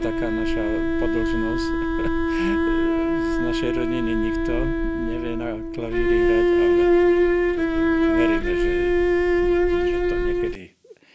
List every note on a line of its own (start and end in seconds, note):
0.00 5.91 E4
5.91 7.57 F4
7.57 8.42 E4
8.42 10.54 F4